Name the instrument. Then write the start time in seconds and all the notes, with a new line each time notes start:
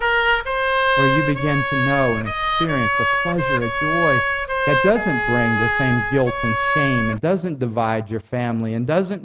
oboe
0.00 A#4
0.45 C5
1.34 C#5
2.25 D#5
2.67 C#5
3.37 C5
3.60 C#5
4.48 C5
4.94 G#4
6.25 C#5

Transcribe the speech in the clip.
where you begin to know and experience a pleasure, a joy that doesn't bring the same guilt and shame and doesn't divide your family and doesn't